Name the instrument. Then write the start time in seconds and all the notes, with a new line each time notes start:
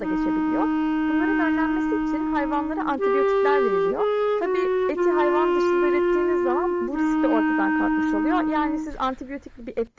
clarinet
0.00 D#4
2.98 G4
3.94 G#4
4.41 F#4
4.94 F4
6.91 D#4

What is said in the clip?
da geçebiliyor. Bunların önlenmesi için hayvanlara antibiyotikler veriliyor. Tabi eti hayvan dışında ürettiğiniz zaman bu risk de ortadan kalkmış oluyor. Yani siz antibiyotikli bir et